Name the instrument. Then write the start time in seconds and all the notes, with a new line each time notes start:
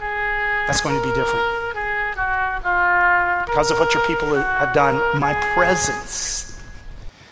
oboe
0.00 G#4
0.87 A#4
1.74 G#4
2.16 F#4
2.63 F4
3.47 A#4
4.34 F#4
4.78 A#4
5.20 G#4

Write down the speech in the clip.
that's going to be different. Because of what your people have done, my presence